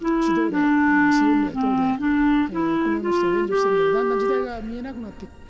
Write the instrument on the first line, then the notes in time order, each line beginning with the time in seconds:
clarinet
0.00 E4
0.50 D4
1.51 C4
1.98 D4
2.51 E4
3.00 F4
3.48 G4